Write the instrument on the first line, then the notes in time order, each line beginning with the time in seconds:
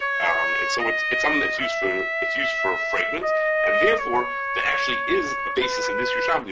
trumpet
0.00 C#5
0.78 D#5
1.60 E5
3.21 D#5
3.98 C#5
5.60 B4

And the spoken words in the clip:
um, and so it's, it's something that's used for it's used for fragrance, and therefore there actually is a basis in this Yerushalmi.